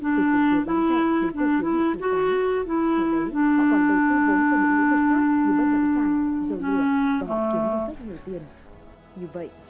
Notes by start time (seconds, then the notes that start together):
0.00 D4
0.65 E4
1.33 D4
1.62 E4
1.99 F#4
2.65 E4
3.31 D4
6.58 C#4
7.25 A3